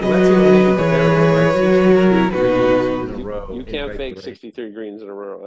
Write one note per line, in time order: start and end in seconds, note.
0.00 0.77 F#3
0.00 0.76 F#4
0.00 1.93 B4
0.00 0.77 D#5
0.76 1.54 E3
0.76 1.53 G#4
0.76 2.30 C#5
1.53 2.30 F#3
1.53 2.11 F#4
1.93 2.32 A#4
2.11 2.30 E4
2.30 3.11 B2
2.30 3.11 D#4
2.30 3.09 F#4
2.30 3.07 B4